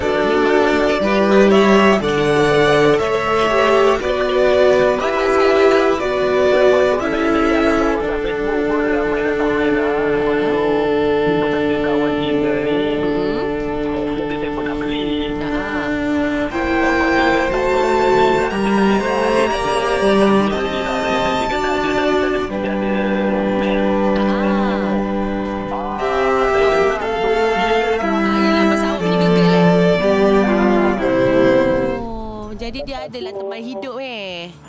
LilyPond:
<<
  \new Staff \with { instrumentName = "violin" } { \time 4/4 \tempo 4 = 60 d''4. e''8 fis''4 e''4 | d''4 e''4 d''4 e''4 | fis''1~ | fis''1~ |
fis''8 g''4 a''4 ais''4.~ | ais''8 a''2 g''4.~ | g''2 e''4 f''4 | e''4 d''2 c''4 | }
  \new Staff \with { instrumentName = "violin" } { \time 4/4 a'4 b'8 cis''8 d''4 cis''4 | b'2. a'4~ | a'1~ | a'1~ |
a'8 c''2 ais'8 c''8 d''8~ | d''8 dis''4 d''4 b'4.~ | b'2 g'4 a'4 | e'4 a'4 g'8 f'8 e'4 | }
  \new Staff \with { instrumentName = "viola" } { \time 4/4 fis'4 g'4 a'4. g'8 | fis'4 g'4 fis'4 e'4 | d'1~ | d'1~ |
d'8 e'4 fis'4 g'4.~ | g'4. fis'4 d'4.~ | d'2 c'2~ | c'2 b4 g4 | }
  \new Staff \with { instrumentName = "cello" } { \time 4/4 d'4 g4 d4 a4 | b4 e'4 b4 cis'4 | d'2 d2~ | d2.~ d8 d'8~ |
d'8 ais4 a4 g8 a8 ais8 | g8 c'4 d'4 g4.~ | g2 c'8 ais8 a4 | g4 f4 g4 c4 | }
>>